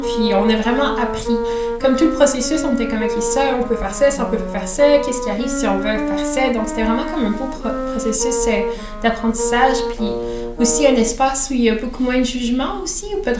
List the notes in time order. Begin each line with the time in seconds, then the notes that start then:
0.00 A#3
0.61 A3
1.23 A#3
1.79 C4
2.38 C#4
2.98 A#3
3.59 G#3
4.15 F#3
4.77 B3
5.36 C#4
5.94 D4
6.56 D#4
7.61 C4
8.18 A#3
8.75 G#3
9.36 A#3
9.96 A#2
10.56 D#3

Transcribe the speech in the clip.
Puis on a vraiment appris comme tout le processus, on était comme, OK, ça, on peut faire ça, ça, on peut faire ça, qu'est-ce qui arrive si on veut faire ça? Donc, c'était vraiment comme un beau processus euh, d'apprentissage. Puis aussi un espace où il y a beaucoup moins de jugement aussi, ou peu de